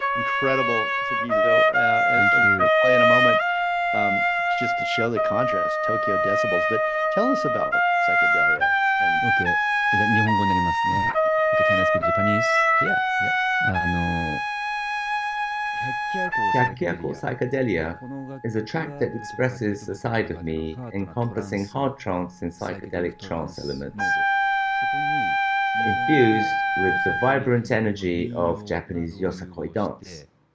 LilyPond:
\new Staff \with { instrumentName = "trumpet" } { \time 4/4 \tempo 4 = 70 cis''4. dis''8 f''4 dis''4 | f''2 dis''2~ | dis''4 f''4 g''4 gis''4 | ais''4 dis''4 e''4 fis''4 |
gis''2. a''8 gis''8~ | gis''1~ | gis''1 | g''1 | }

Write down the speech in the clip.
Incredible, Sugizo. Uh, and Thank and we're you. going to play in a moment um, just to show the contrast, Tokyo decibels. But tell us about psychedelia. And OK。じゃあ、日本語になりますね。OK, can I speak Japanese? Yeah, yeah. あの、百鬼夜行 Hyakyako Psychedelia is a track that expresses a side of me encompassing hard trance and psychedelic trance elements, infused with the vibrant energy of Japanese yosakoi dance.